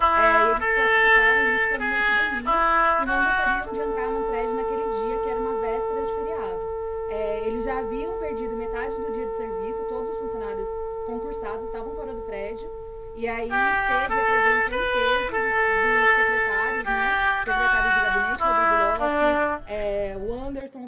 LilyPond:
\new Staff \with { instrumentName = "oboe" } { \time 4/4 \tempo 4 = 98 e'4 a'2 gis'4 | e'4 fis'4 a'2~ | a'1~ | a'1~ |
a'1~ | a'2 g'4 a'4 | b'4 a'2~ a'8 g'8~ | g'8 fis'4. e'4 d'4 | }